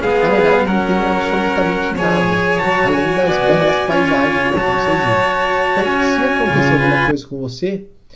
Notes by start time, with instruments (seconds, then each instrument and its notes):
0.00 double bass G#3, cello B3, violin G#4, trumpet F5
0.65 double bass F#3, cello C#4, violin A#4, trumpet F#5
1.94 double bass F3, cello G#4, violin C#5, trumpet G#5
2.58 double bass F#3, cello F#4, trumpet A5
2.92 trumpet G#5
3.26 double bass B3, violin D5
3.87 double bass C#4, cello F4, violin C#5
4.53 double bass F#3, cello F#4, trumpet A5
5.84 double bass C#4, trumpet G#5
6.46 double bass C#3, cello F4
6.78 violin B4